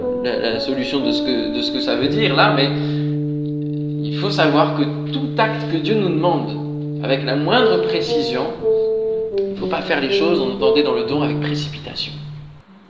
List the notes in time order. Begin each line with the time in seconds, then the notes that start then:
0.00 B3
0.52 C#4
0.99 D4
2.01 D3
7.56 A3
8.07 A#3
8.61 A3
9.31 G3
9.60 F#3
10.07 G3
10.59 A3
11.10 D3